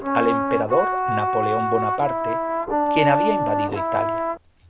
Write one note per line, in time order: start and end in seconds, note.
0.00 0.67 C#4
0.69 2.00 F#4
2.00 2.68 E4
2.70 3.71 D4
3.75 4.37 E4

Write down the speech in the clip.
al emperador Napoleón Bonaparte, quien había invadido Italia.